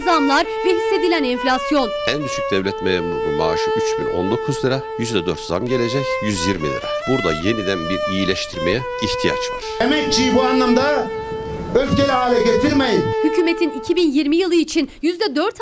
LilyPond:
\new Staff \with { instrumentName = "violin" } { \time 4/4 \tempo 4 = 137 ais'4 a'2 b'8 cis''8 | d''4 cis''4 a'2~ | a'1~ | a'4 c''4. b'8 cis''8 d''8 |
e''4 d''2~ d''8 c''8 | b'2 a'2~ | a'2. cis''4 | b'4 a'2. | }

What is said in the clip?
zamlar ve hissedilen enflasyon. En düşük devlet memuru maaşı 3019 lira, %4 zam gelecek 120 lira. Burada yeniden bir iyileştirmeye ihtiyaç var. Emekçiyi bu anlamda öfkeli hale getirmeyin. Hükümetin 2020 yılı için %4